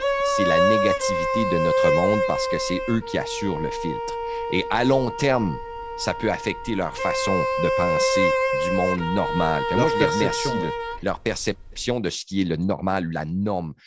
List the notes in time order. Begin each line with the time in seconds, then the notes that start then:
0.00 C#5
0.99 C5
2.99 A#4
6.97 C5
8.98 A#4